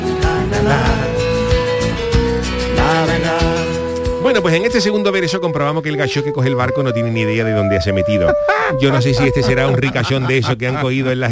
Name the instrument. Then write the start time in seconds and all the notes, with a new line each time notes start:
horn
0.01 F#4
0.49 G#4
0.75 A#4
1.00 B4
1.96 A#4
2.49 B4
5.89 G4
6.14 A4
6.39 B4
6.62 C5
6.87 D5
7.13 B4
7.38 E5
7.86 D5
8.60 C5
8.85 B4